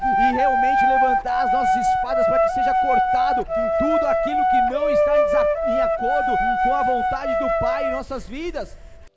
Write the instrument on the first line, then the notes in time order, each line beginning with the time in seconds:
flute
0.00 G5
0.32 G5 A5
1.22 F#5
2.07 E5
2.48 F#5
3.47 E5
4.28 F#5
4.71 D5
5.55 E5
5.96 F#5
7.20 E5